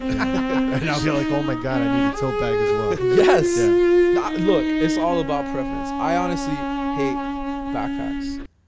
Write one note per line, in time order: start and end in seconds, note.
0.00 0.82 C4
0.82 1.66 D#4
1.71 2.12 C#4
2.12 2.97 G#4
2.97 3.39 F#4
3.39 4.23 F4
4.24 5.06 D#4
5.06 8.44 C#4